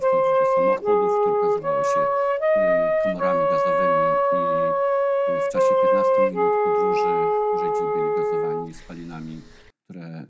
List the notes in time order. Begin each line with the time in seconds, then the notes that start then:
0.00 C5
0.81 G#4
1.60 C#5
2.39 D#5
3.17 C#5
5.53 C5
6.32 G#4